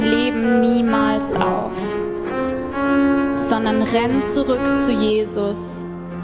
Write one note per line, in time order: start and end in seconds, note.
0.00 0.42 D4
0.42 0.86 B3
0.86 1.31 C#4
1.35 1.80 F#3
1.80 2.26 G#3
2.29 2.72 C4
2.72 3.63 C#4
3.65 3.87 C4
3.87 4.10 A#3
4.11 4.55 G#3
4.55 5.10 C#4